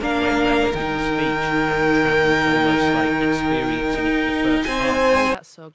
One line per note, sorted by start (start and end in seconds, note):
0.00 0.72 A#3
0.00 0.72 D4
0.00 4.64 A#4
0.00 0.74 F5
0.74 3.93 D#3
0.74 5.35 D#4
0.74 4.63 G5
3.93 4.65 D#4
4.63 5.35 C4
4.63 5.35 C5
4.63 5.35 G#5